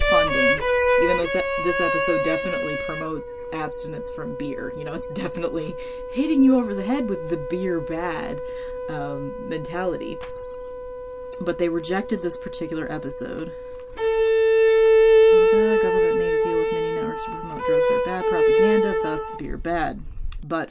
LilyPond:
\new Staff \with { instrumentName = "violin" } { \time 4/4 \tempo 4 = 99 d''8 cis''8 b'4 cis''2~ | cis''4 b'2.~ | b'1~ | b'1~ |
b'1~ | b'2. a'4~ | a'1~ | a'4 b'4 a'2 | }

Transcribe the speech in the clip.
funding even though this episode definitely promotes abstinence from beer. You know, it's definitely hitting you over the head with the beer bad um, mentality. But they rejected this particular episode. Da-da, government made a deal with many networks to promote drugs are bad propaganda, thus beer bad. But